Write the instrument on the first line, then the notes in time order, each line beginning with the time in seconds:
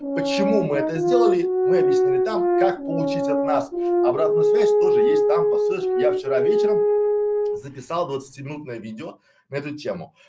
horn
0.00 C#4
0.70 D#4
0.93 F4
1.38 F#4
2.30 F4
2.76 C#4
3.71 F4
4.16 G#4
5.77 F#4
6.23 G#4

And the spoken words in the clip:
Почему мы это сделали? Мы объяснили там, как получить от нас обратную связь, тоже есть там по ссылочке. Я вчера вечером записал 20-минутное видео на эту тему.